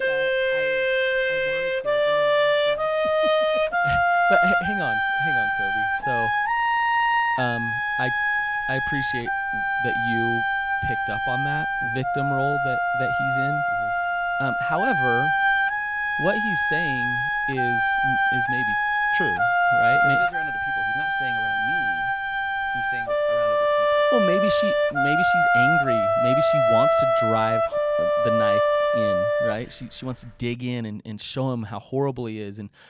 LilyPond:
\new Staff \with { instrumentName = "clarinet" } { \time 4/4 \tempo 4 = 65 c''2 d''4 dis''4 | f''4 g''4. gis''8 ais''4 | gis''2 g''2~ | g''4 f''2. |
g''4 gis''2 g''4 | gis''4 f''4 g''2~ | g''4 d''2 f''4 | e''2 d''2 | }